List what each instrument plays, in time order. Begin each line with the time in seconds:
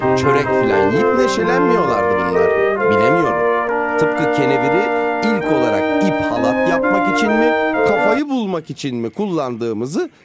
0.00 tuba C3, trombone D#4, horn G4, trumpet C5
0.22 trombone F4, horn G#4
0.43 tuba C4, trombone D#4, horn G4
0.70 tuba A#3, trombone D4
0.90 tuba A3, trombone C4, horn F4
1.15 tuba G3, horn G4
1.37 tuba F3, trombone F4, horn A4
1.84 tuba A#3, horn A#4, trumpet D5
2.31 tuba A3, trombone G4, trumpet D#5
2.56 tuba G3
2.75 tuba A3, trombone F4, horn C5, trumpet F5
3.23 tuba A#3, horn A#4, trumpet D5
3.68 trombone D4, trumpet A#4
4.14 trumpet F5
5.40 tuba D#4, trumpet G5
5.46 trombone D#4
5.88 tuba D4
6.34 tuba C4, horn C5, trumpet G#5
6.80 tuba D4, trombone F4, trumpet F5
7.06 horn A#4
7.24 trombone D#4, tuba D#4, trumpet G5
7.73 tuba A3, horn C5, trumpet F5
7.95 tuba B3, trombone D4, horn D5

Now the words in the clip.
çörek filan yiyip neşelenmiyorlardı bunlar. Bilemiyorum. Tıpkı keneviri ilk olarak ip halat yapmak için mi, kafayı bulmak için mi kullandığımızı